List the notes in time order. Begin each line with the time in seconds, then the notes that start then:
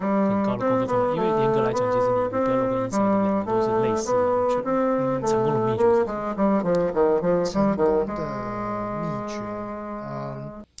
0.00 G3
0.59 C4
0.87 B3
1.16 A3
1.72 B3
2.31 C4
2.91 G3
3.45 A3
4.05 B3
4.64 C4
5.21 A3
5.76 A#3
6.06 G#3
6.36 G3
6.63 F3
6.93 D#3
7.21 F3
7.53 G3
7.76 D#3
8.06 G#3